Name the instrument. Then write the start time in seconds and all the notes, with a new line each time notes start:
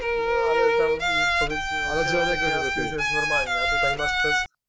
violin
0.00 A#4
0.99 F5
1.49 G5
2.98 G#5
3.46 F5
3.98 F#5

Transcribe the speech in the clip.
No ale tam już powiedzmy Ale od zielonego jest okej. już jest normalnie, a tutaj masz przez